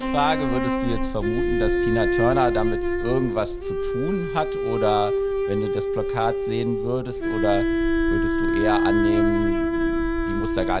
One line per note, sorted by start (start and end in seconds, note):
0.00 1.17 C4
1.21 3.61 F4
3.61 7.20 G4
7.20 10.77 E4